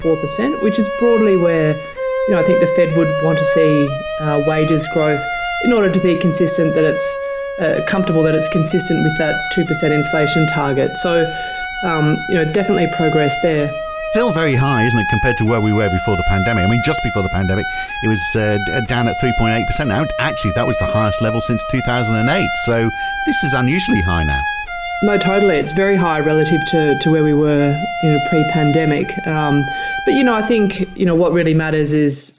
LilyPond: \new Staff \with { instrumentName = "violin" } { \time 4/4 \tempo 4 = 62 cis''2 c''4 cis''4 | dis''4 f''4 cis''2 | dis''4 fis''4 f''4 fis''4~ | fis''4 f''4 dis''4 gis''4 |
f''2 fis''8 gis''8 fis''8 f''8~ | f''8 dis''2 f''4 g''8~ | g''8 gis''4 f''4 g''4.~ | g''8 f''4. g''2 | }